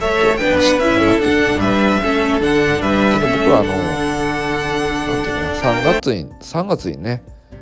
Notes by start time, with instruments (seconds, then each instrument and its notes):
0.00 cello A3, viola A4, violin C#5 E5
0.36 cello B3, viola D4, violin B4 G5
0.59 violin F#5
0.79 cello C#4, viola E4, violin E5
0.98 violin A4
1.19 cello D4, viola D4, violin F#5
1.58 cello G3, violin B4 E5
2.02 cello A3, viola C#4, violin A4
2.40 cello D3, viola D4, violin F#5
2.80 cello G3, violin B4 E5
3.20 cello A3, viola C#4, violin A4
3.61 cello D3, viola D4, violin F#5
5.24 cello D4
5.60 cello A#3, violin A#4 G5
5.81 cello A3, violin C5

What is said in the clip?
と、まあ、もうなってるのかな。うん、けど僕はあの 何て言うかな3月に3月にね